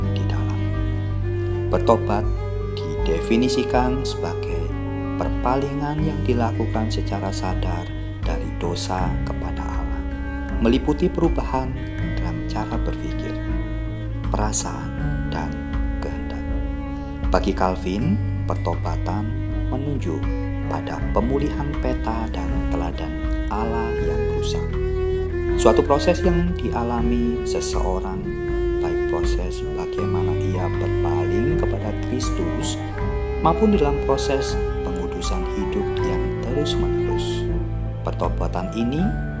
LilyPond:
\new Staff \with { instrumentName = "viola" } { \time 4/4 \tempo 4 = 51 dis'4 f'4 gis'2 | cis'4 dis'2 cis'4~ | cis'2 dis'2 | cis'1 |
dis'4 cis'4 dis'4 cis'8 dis'8 | gis'4 fis'8 f'8 dis'16 f'16 fis'4. | f'4 fis'4 f'4 dis'4 | gis'2 fis'4 f'4 | }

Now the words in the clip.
di dalam. Bertobat didefinisikan sebagai perpalingan yang dilakukan secara sadar dari dosa kepada Allah, meliputi perubahan dalam cara berpikir, perasaan, dan kehendak. Bagi Calvin, pertobatan menunjuk pada pemulihan peta dan teladan Allah yang rusak. Suatu proses yang dialami seseorang, baik proses bagaimana ia berpaling kepada Kristus maupun dalam proses pengudusan hidup yang terus-menerus. Pertobatan ini